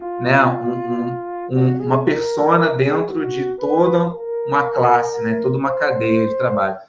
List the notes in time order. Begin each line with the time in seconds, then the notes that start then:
0.00 F4
1.54 F#4
1.79 G#4
2.05 A#4
2.82 G#4
3.07 F#4
3.58 B4
4.10 A#4
5.63 C5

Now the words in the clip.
né, um, um, uma persona dentro de toda uma classe, né, toda uma cadeia de trabalho.